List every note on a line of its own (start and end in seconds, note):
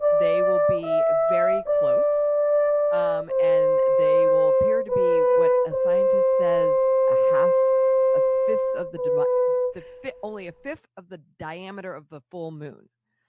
0.00 0.81 D5
0.83 1.64 E5
1.65 3.27 D5
3.28 4.88 C5
4.88 5.69 B4
5.70 8.94 C5
8.95 9.76 B4